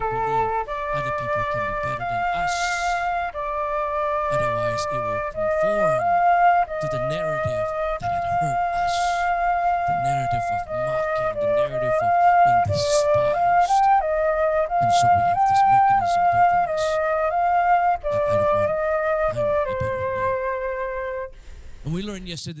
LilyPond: \new Staff \with { instrumentName = "flute" } { \time 4/4 \tempo 4 = 90 a'4 d''2 f''4~ | f''4 d''2. | dis''4 f''4 dis''2 | f''1 |
dis''4 d''8 dis''8 f''4 d''4 | f''8 g''8 dis''4 f''4 g''4 | f''4 dis''4 f''4 d''4 | dis''4 d''8 c''2~ c''8 | }